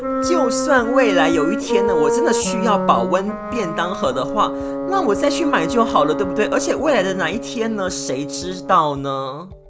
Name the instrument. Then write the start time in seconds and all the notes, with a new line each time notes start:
bassoon
0.00 C4
0.81 C#4
1.67 A#3
2.43 F#3
3.26 G#3
4.08 C#3